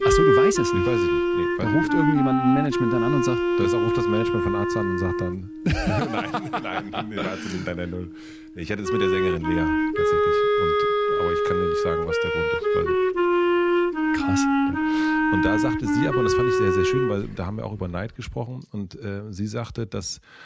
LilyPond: \new Staff \with { instrumentName = "clarinet" } { \time 4/4 \tempo 4 = 112 g'4 f'2 dis'8 d'8 | c'4 f'2.~ | f'2 dis'2~ | dis'1~ |
dis'8 fis'4 dis'4 gis'4.~ | gis'2~ gis'8 ais'4 gis'8 | fis'8 f'4. dis'8 cis'4 dis'8~ | dis'4. d'8 fis'2 | }